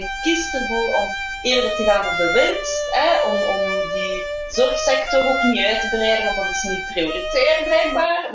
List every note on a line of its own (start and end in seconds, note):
0.00 1.51 G5
1.51 2.01 D#5
2.02 2.51 F5
2.51 4.53 D5
4.54 5.04 D#5
5.06 5.54 F5
5.54 7.05 G5
7.06 8.06 D#5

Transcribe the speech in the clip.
je kiest ervoor om eerder te gaan voor de winst, hè, om, om die zorgsector ook niet uit te breiden, want dat is niet prioritair blijkbaar,